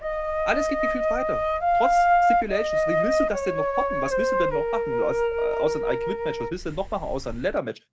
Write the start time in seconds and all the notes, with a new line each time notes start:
0.00 D#5
1.60 F5
2.48 D#5
3.31 C#5
4.10 C5
4.51 A#4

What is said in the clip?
Alles geht gefühlt weiter. Trotz Stipulations. Wie willst du das denn noch toppen? Was willst du denn noch machen? Äh, außer ein I-Quit-Match. Was willst du denn noch machen außer ein Leather-Match?